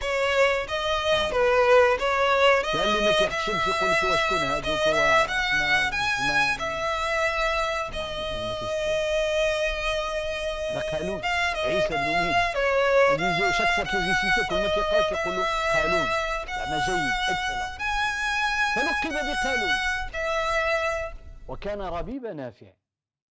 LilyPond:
\new Staff \with { instrumentName = "violin" } { \time 4/4 \tempo 4 = 91 cis''4 dis''4 b'4 cis''4 | dis''4 e''2 dis''8 e''8 | fis''4 gis''4 e''2 | dis''1~ |
dis''4 f''8 dis''8 f''4 cis''4 | f''4 fis''4 dis''4 e''4~ | e''4 fis''2 gis''4~ | gis''4 fis''4. e''4. | }